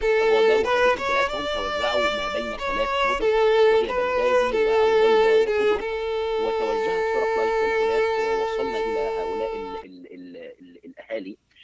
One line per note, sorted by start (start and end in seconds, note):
0.01 0.64 A4
0.64 0.96 B4
0.98 1.28 C#5
1.28 2.57 D5
2.58 3.20 C#5
3.20 3.84 A4
3.88 4.52 B4
4.52 5.47 A4
5.47 5.79 G#4
5.80 9.83 A4